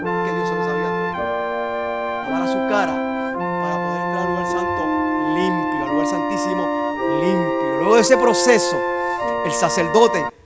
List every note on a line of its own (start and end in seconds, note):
0.00 1.11 F3
0.00 2.26 F4
0.00 1.12 A4
0.00 1.13 A5
1.13 2.26 A#3
1.13 2.25 D5
1.13 3.35 G5
2.25 3.36 C4
2.25 3.33 E4
2.25 5.86 C5
3.33 4.47 F3
3.33 6.94 F4
3.39 5.86 A5
4.48 4.75 F4
4.75 5.86 D#4
5.86 6.98 D4
5.86 6.97 D5
5.86 8.08 A#5
6.96 8.09 E4
6.96 8.07 G4
6.96 9.18 C5
8.09 9.20 F4
8.09 10.30 F4
8.09 9.19 A5
9.18 10.30 A#3
9.18 10.29 D5
9.18 10.30 A#5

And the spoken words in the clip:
que Dios se lo sabía todo. Lavara su cara para poder entrar al lugar santo limpio, al lugar santísimo limpio. Luego de ese proceso, el sacerdote,